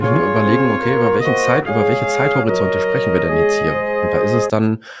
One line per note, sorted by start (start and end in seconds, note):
0.00 0.43 C#4
0.00 1.23 F4
0.00 0.80 G#4
0.00 1.19 C#5
0.43 0.84 C4
0.80 1.65 A#3
0.80 1.21 A#4
1.19 1.65 F#4
1.19 1.64 C5
1.19 1.60 D#5
1.65 2.47 G#3
1.65 2.47 G#4
1.65 3.70 C#5
1.65 2.47 F5
2.47 3.25 F#3
2.47 3.28 A#4
2.47 4.50 D#5
3.25 4.48 G#3
3.25 4.50 G#4
3.70 4.50 C5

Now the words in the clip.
Mhm. Überlegen, okay, über welchen Zeit, über welche Zeithorizonte sprechen wir denn jetzt hier? Und da ist es dann